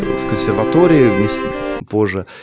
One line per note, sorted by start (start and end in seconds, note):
0.00 1.22 C3
0.00 1.50 E4
0.00 1.80 G4
0.00 1.80 C5
1.22 1.52 C4
1.52 1.80 A#3
1.52 1.80 D4